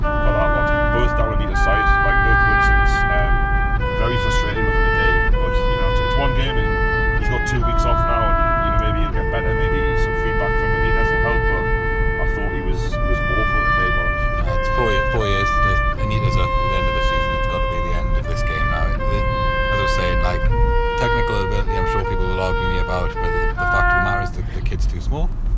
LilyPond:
\new Staff \with { instrumentName = "oboe" } { \time 4/4 \tempo 4 = 79 d'2 g'2~ | g'4 b'4 a'4 b'4~ | b'8 a'4 gis'8 e'2 | a'1~ |
a'4 d''2 c''4 | d''4 c''2. | d''4 c''2 ais'4~ | ais'8 a'8 ais'4. a'8 f'4 | }